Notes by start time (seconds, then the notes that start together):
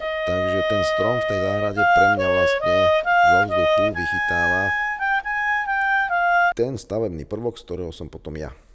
0.00 D#5
1.75 F5
2.17 C#5
2.60 D#5
3.04 F5
3.48 D#5
3.94 G#5
4.99 G5
5.24 G#5
5.65 G5
6.09 F5